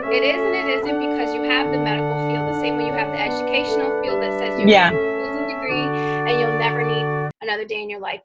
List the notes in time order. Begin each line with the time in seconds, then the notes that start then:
0.00 A3 C#4 A4 E5
0.85 D4 F#5
1.64 D3
2.46 D4
2.89 C#4
3.25 B3 B4
3.67 A3
4.06 G3 E5
4.87 A3 C#4 A4
5.68 D3 F#4 D5